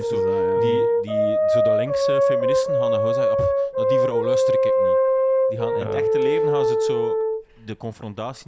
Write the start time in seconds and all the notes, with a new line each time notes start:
0.00 A#4
1.07 D#5
1.87 C#5
2.39 C5
2.64 C#5
3.73 C5
4.10 A#4
4.23 C5
5.58 A#4
5.85 A4